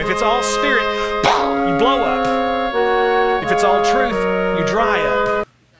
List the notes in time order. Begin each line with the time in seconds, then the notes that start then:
0.00 G#3 G#4 C5 D#5
1.34 C#4 C#5 F5
2.02 C4
2.72 A#3 F#4 F#5
3.39 G#3 G#4 F5
4.08 F#3 A#4 D#5
4.76 G#3 G#4 B4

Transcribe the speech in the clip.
If it's all spirit, you blow up. If it's all truth, you dry up.